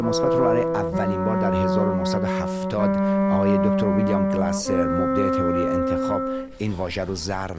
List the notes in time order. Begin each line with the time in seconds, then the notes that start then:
0.00 E3
0.91 F#3
2.76 G3
4.64 C4